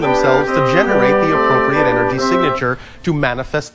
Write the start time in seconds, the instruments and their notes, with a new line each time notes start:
0.00 bassoon B3, trombone D4, trumpet G4, oboe G5
0.22 oboe F5
0.46 bassoon C4, trombone C4, oboe D#5
0.85 bassoon G3, trombone B3, oboe D5
1.32 bassoon A3, trombone C4
1.72 bassoon B3, trombone D4
2.16 bassoon C4, trombone C4, oboe E5